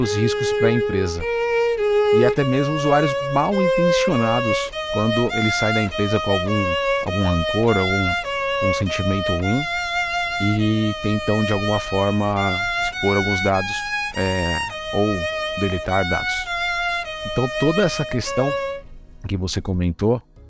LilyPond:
\new Staff \with { instrumentName = "violin" } { \time 4/4 \tempo 4 = 102 gis'2 ais'4 gis'4 | cis''2 c''4 cis''4 | dis''4 f''4 dis''4 cis''4 | dis''4 f''4 cis''4 dis''4 |
f''2 dis''2~ | dis''4 f''4 fis''4 gis''4 | ais''4 dis''2 fis''4 | f''4 dis''2 cis''4 | }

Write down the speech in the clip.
os riscos para a empresa. E até mesmo usuários mal intencionados, quando eles saem da empresa com algum, algum rancor, algum um sentimento ruim, e tentam de alguma forma expor alguns dados é, ou deletar dados. Então toda essa questão que você comentou,